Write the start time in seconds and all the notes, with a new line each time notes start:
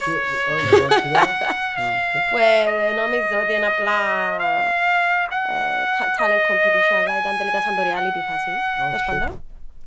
0.00 C#5
0.88 F#5
1.76 F5
2.66 D#5
4.39 F5
5.31 F#5
6.18 D#5
7.06 G#5
7.96 F#5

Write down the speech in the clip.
Και- όχι, λοιπόν, κοίτα. Οκ. που ε, νόμιζα ότι είναι απλά ε, κα- talent competition, αλλά ήταν τελικά σαν το reality φάση. Oh, Τέλος shit. πάντων.